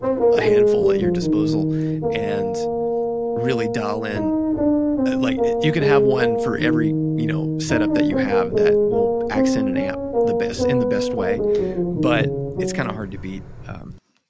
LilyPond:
\new Staff \with { instrumentName = "tuba" } { \time 4/4 \tempo 4 = 148 c'8 ais8 gis4 g8 f8 dis4~ | dis4 ais2.~ | ais2~ ais16 dis'4 d'8.~ | d'16 c'4 ais4 gis4 ais8.~ |
ais16 dis2~ dis8. dis'8 d'8 | c'8 ais8 gis4 ais4 c'4 | cis'4 ais4 b4. ais8 | gis8 fis8 f8 dis8 cis4 fis4 | }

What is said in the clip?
a handful at your disposal and really dial in. uh, Like you can have one for every you know setup that you have that will accent an amp the best in the best way, but it's kind of hard to beat um,